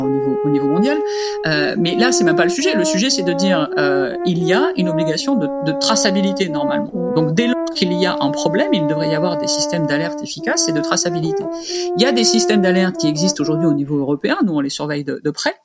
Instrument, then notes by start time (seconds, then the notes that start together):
horn
0.00 G#4
1.53 F#4
1.75 F4
2.59 D#4
3.05 C#4
3.66 F#4
4.10 F4
4.33 F#4
4.75 D#4
5.17 C#4
6.45 D4
6.91 B3
7.34 E4
7.74 D4
10.37 E4
11.01 F4
11.23 G4
11.42 E4
11.68 F4
12.93 E4
13.15 D4
13.40 E4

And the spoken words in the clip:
au niveau au niveau mondial. Euh, mais là, c'est même pas le sujet. Le sujet, c'est de dire euh, il y a une obligation de, de traçabilité normalement. Mmh. Donc dès lors qu'il y a un problème, il devrait y avoir des systèmes d'alerte efficaces et de traçabilité. Il y a des systèmes d'alerte qui existent aujourd'hui au niveau européen. Nous, on les surveille de, de près.